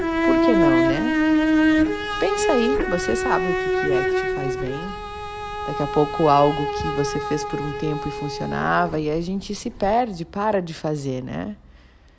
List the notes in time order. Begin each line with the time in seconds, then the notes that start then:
0.00 E4
0.93 D#4
1.85 G#4
2.81 F#4
4.66 G#4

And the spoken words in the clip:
por que não, né? Pensa aí, você sabe o que, que é que te faz bem. Daqui a pouco algo que você fez por um tempo e funcionava, e a gente se perde, para de fazer, né?